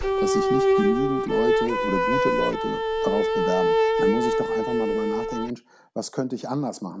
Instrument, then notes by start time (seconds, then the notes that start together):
violin
0.01 G4
1.28 A4
1.68 B4
2.52 A4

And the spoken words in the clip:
dass sich nicht genügend Leute oder gute Leute darauf bewerben. Dann muss ich doch einfach mal drüber nachdenken, Mensch, was könnte ich anders machen?